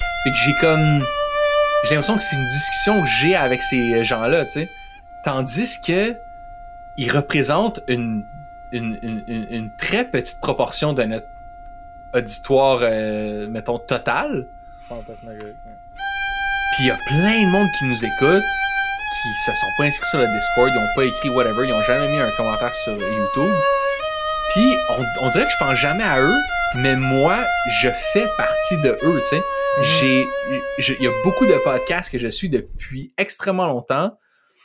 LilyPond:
\new Staff \with { instrumentName = "violin" } { \time 4/4 \tempo 4 = 60 f''4 d''4 g''2~ | g''4 f''2.~ | f''1~ | f''1 |
g''4 gis''4 g''4 gis''4 | f''4 dis''2 cis''4 | dis''4 f''4 fis''8 f''16 fis''16 f''4 | dis''4 cis''2 c''4 | }